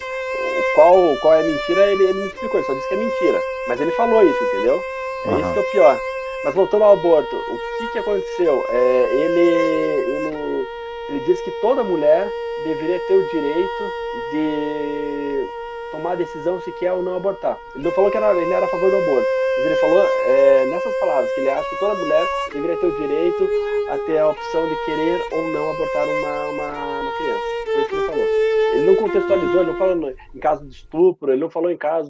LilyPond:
\new Staff \with { instrumentName = "violin" } { \time 4/4 \tempo 4 = 64 c''4 d''4. c''4. | b'4 c''2 ais'4~ | ais'4 c''2 ais'4~ | ais'1~ |
ais'2. c''4~ | c''2. cis''4 | gis'2 ais'4 c''4~ | c''8 ais'4 a'16 g'16 a'4 f'4 | }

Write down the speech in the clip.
qual, qual é a mentira, ele, ele não explicou, ele só disse que é mentira. Mas ele falou isso, entendeu? É uhum. isso que é o pior. Mas voltando ao aborto, o que, que aconteceu? É, ele, ele, ele disse que toda mulher deveria ter o direito de tomar a decisão se quer ou não abortar. Ele não falou que era, ele era a favor do aborto, mas ele falou é, nessas palavras que ele acha que toda mulher deveria ter o direito a ter a opção de querer ou não abortar uma, uma, uma criança. Foi isso que ele falou. Ele não contextualizou, ele não falou em caso de estupro, ele não falou em caso